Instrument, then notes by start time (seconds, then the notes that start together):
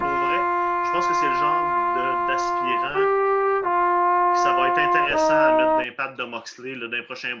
trombone
0.00 F4
2.94 G4
3.63 F4
5.12 D#4